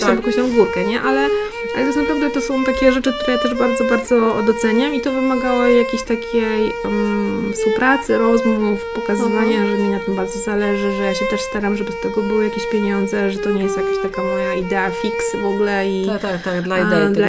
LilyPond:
\new Staff \with { instrumentName = "violin" } { \time 4/4 \tempo 4 = 119 fis'8 gis'8 ais'4 gis'4 ais'4~ | ais'4 c''4 d''4 c''4 | ais'2 c''2 | ais'2. a'8 ais'8 |
c''4 ais'2.~ | ais'4 c''2 ais'4~ | ais'2~ ais'8 gis'8 g'4 | c''4 ais'2. | }